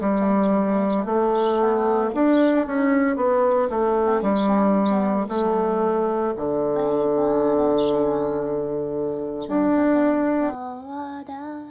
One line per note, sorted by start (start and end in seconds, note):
0.00 1.05 G3
1.05 2.11 A3
2.14 2.66 D4
2.66 3.16 C#4
3.16 3.68 B3
3.69 4.22 A3
4.22 5.27 G3
5.28 6.33 A3
6.36 9.47 D3
9.47 10.53 D4